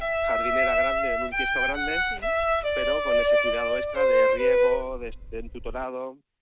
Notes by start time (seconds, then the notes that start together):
0.00 E5
1.31 G5
1.74 F#5
2.21 E5
2.63 D5
3.94 C5
4.38 B4